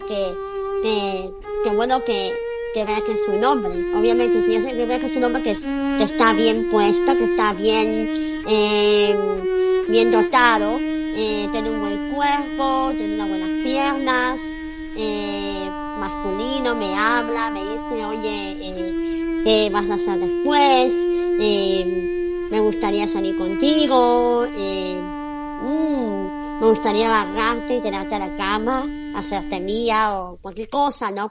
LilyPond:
\new Staff \with { instrumentName = "viola" } { \time 4/4 \tempo 4 = 64 g'4. gis'8 ais'4 gis'4 | f'4 dis'4 cis'8 dis'8 f'4 | dis'4 gis'4 fis'8 f'8 dis'4 | d'4 dis'2. |
d'1 | e'4 f'2. | e'2 d'2~ | d'1 | }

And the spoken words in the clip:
que, que, que bueno, que, que ver que es un hombre. Obviamente, si yo sé que veo que es un hombre que, es, que está bien puesto, que está bien, eh, bien dotado, eh, tiene un buen cuerpo, tiene unas buenas piernas, eh, masculino, me habla, me dice, oye, eh, ¿qué vas a hacer después? Eh, me gustaría salir contigo, mm, me gustaría agarrarte y tirarte a la cama, hacerte mía o cualquier cosa, ¿no?